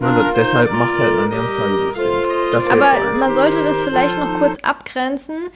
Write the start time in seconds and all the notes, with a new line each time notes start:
0.00 A#3 D4 F4 A#4
0.33 D#4 C5
0.64 F4 A#4 D5
0.98 A3
1.29 G3 G4 D#5
1.94 A3 F4 C5 F5
2.29 D#5
2.58 A#3 D5
2.90 G4 A#4
3.10 G#4
3.24 D#3 G4 C5
3.90 F3 F4 A4
4.22 D#4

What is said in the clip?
Ne? Da, deshalb macht halt ein Ernährungstagebuch Sinn. Das wäre jetzt so Aber eins. man sollte das vielleicht noch kurz abgrenzen.